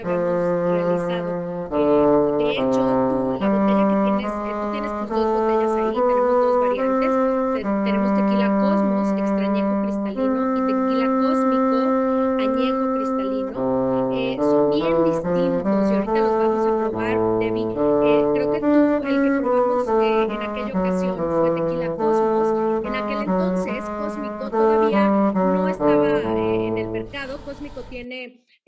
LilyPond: \new Staff \with { instrumentName = "bassoon" } { \time 4/4 \tempo 4 = 71 f2 d4 c4 | g4 gis4 a4 b4 | c'4 g2. | c'1 |
c4 d8 e8 f8 g8 a4 | a,4 d4 d'8 cis'8 b8 a8 | gis8 fis8 e4 a4 gis8 fis8 | gis4 a8 g8 fis8 d8 a,4 | }